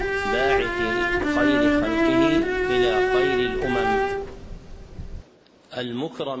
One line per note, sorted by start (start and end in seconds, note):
0.00 0.60 G4
0.61 1.21 F4
1.23 1.83 D4
1.83 2.42 E4
2.42 3.62 F#4
3.62 4.22 G4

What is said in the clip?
باعث خير خلقه إلى خير الأمم. المكرم